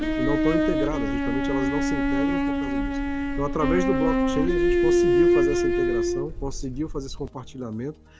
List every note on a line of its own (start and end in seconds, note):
0.00 0.90 D#4
0.92 3.59 C#4
3.59 4.47 C4
4.47 6.26 F4